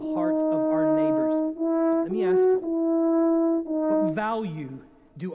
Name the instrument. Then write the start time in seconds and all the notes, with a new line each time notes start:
horn
0.00 D#4
1.55 E4
2.09 F#4
2.62 E4
3.65 D#4